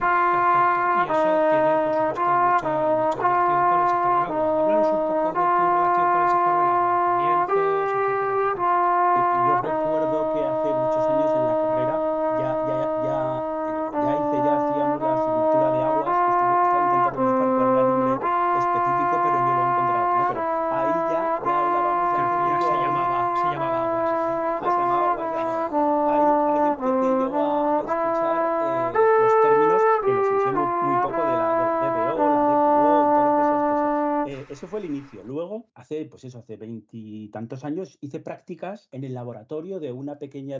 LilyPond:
\new Staff \with { instrumentName = "trombone" } { \time 4/4 \tempo 4 = 56 f'4 dis'4 f'8 dis'8 f'4 | dis'4 f'2 g'4 | f'4 dis'2.~ | dis'4 d'4 dis'4 f'4 |
c'4 f'2 e'4 | f'2 e'4 f'8 e'8 | d'4 c'8 d'8 e'4 a'4 | g'8 f'8 e'4 d'2 | }